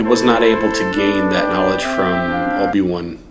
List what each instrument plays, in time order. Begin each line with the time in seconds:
0.00 bassoon A3, clarinet E4, oboe A4, flute C5
0.88 clarinet D4
0.94 bassoon B3, flute D5
1.38 oboe G4
1.82 clarinet C4, bassoon C4, flute E5
2.25 clarinet D4, flute F5